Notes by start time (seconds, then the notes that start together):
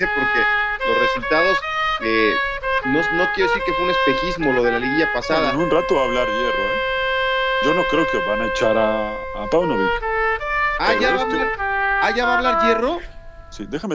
0.02 G#4
0.79 C5
1.21 C#5
1.61 D#5
2.00 C#5
2.62 C5
2.81 G#4
3.39 A#4
3.58 C5
4.40 G#4
4.63 G4
4.80 G#4
5.21 C#5
5.58 C5
9.60 A#4
10.01 A4
10.39 D5
10.83 C5
11.02 G4
11.18 A4
11.57 G4
12.21 F4
12.43 E4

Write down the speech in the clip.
¿eh? porque los resultados... Eh, no, no, quiero decir que fue un espejismo lo de la liguilla pasada. en un rato va a hablar Hierro, ¿eh? Yo no creo que van a echar a, a Paunovic. Ah, ya va a hablar. Ah, ya va a hablar Hierro. Sí, déjame